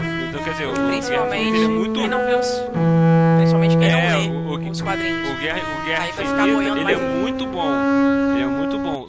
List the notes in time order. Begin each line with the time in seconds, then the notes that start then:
0.00 E4
0.34 D#4
0.70 C#4
1.03 B3
1.36 A3
2.07 B3
2.74 E3
4.85 E4
5.50 D#4
6.20 C#4
6.92 C4
7.58 C#4